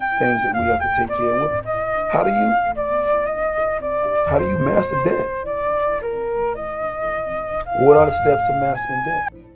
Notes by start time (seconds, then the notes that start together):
0.00 G5
0.53 F5
0.79 G5
1.08 D5
1.64 D#5
2.20 F5
2.75 D5
3.25 D#5
3.81 D5
4.37 C5
5.45 D5
6.01 A#4
6.55 D#5
7.65 F5
8.74 G#5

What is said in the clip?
things that we have to take care of. Well, how do you how do you master debt? What are the steps to mastering debt?